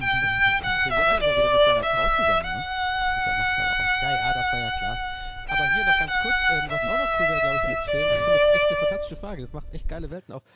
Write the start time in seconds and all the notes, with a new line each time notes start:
0.00 G5
0.63 F#5
0.90 E5
1.20 D5
1.82 E5
2.43 F#5
5.48 G5
6.07 F#5
6.69 E5
7.87 D5